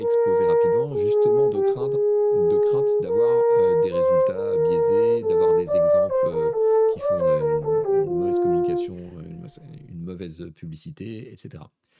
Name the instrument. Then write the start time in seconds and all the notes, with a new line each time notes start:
horn
0.00 A#4
0.91 G#4
1.53 G4
1.77 G#4
3.06 A#4
3.90 C5
4.35 A#4
5.22 A4
5.67 D5
6.09 C5
6.33 A#4
6.53 A4
6.99 D5
7.19 C5
7.40 A#4
7.64 A4
7.84 G4
8.06 F4